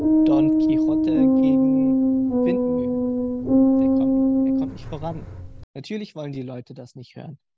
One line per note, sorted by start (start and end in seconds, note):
0.00 1.15 D#4
1.15 2.30 C4
2.30 3.45 B3
3.48 4.63 C4